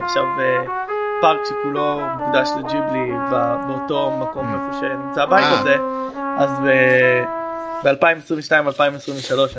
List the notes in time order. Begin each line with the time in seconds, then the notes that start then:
0.00 F4
0.66 F#4
0.88 G#4
1.75 F#4
1.97 E4
2.18 D4
2.65 D#4
3.08 C#4
3.92 D#4
4.35 C#4
5.26 C4
6.12 C#4
7.00 E4